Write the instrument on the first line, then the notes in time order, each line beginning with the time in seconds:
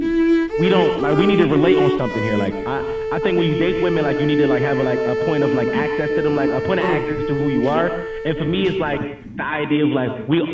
viola
0.00 E4
0.49 A4
0.98 G4
1.50 F#4
1.99 B4
2.51 A4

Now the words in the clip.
we don't like we need to relate on something here. Like I I think when you date women, like you need to like have a, like a point of like access to them, like a point of access to who you are. And for me, it's like the idea of like we